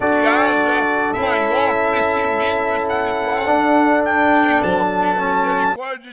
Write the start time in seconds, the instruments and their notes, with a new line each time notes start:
0.00 tuba D4, trombone F#4, horn A4, trumpet D5
1.13 tuba C#4, trombone E4, trumpet E5
2.88 trumpet F#5
3.44 trombone D4, tuba D4
4.04 trumpet G5
4.62 tuba F#3, trumpet A5
5.17 trombone C#4